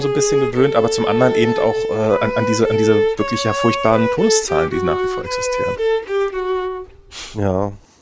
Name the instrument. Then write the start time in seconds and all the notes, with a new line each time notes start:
violin
0.00 G#4
0.55 A4
2.09 B4
2.64 A4
3.17 C#5
3.91 B4
4.18 A4
4.48 G4
4.71 F#4
5.24 B4
5.77 A4
6.07 G4
6.33 F#4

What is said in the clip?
so ein bisschen gewöhnt, aber zum anderen eben auch äh, an, an diese, an diese wirklich ja furchtbaren Todeszahlen, die nach wie vor existieren. Ja,